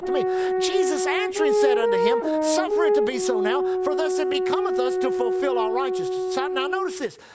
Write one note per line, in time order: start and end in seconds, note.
0.01 1.34 F#4
1.34 1.79 G#4
1.79 2.22 A#4
2.22 2.66 D#4
2.66 3.10 G#4
3.10 7.09 F#4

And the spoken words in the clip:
to me. Jesus answering said unto him, Suffer it to be so now, for thus it becometh us to fulfill all righteousness. Now notice this.